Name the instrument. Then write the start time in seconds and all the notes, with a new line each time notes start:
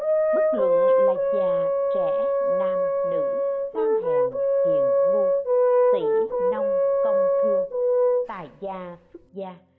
horn
0.00 D#5
0.57 C5
1.15 C#5
3.74 A4
4.02 B4
4.31 C#5
5.45 B4
5.99 A4
6.30 B4
6.54 C#5
7.70 B4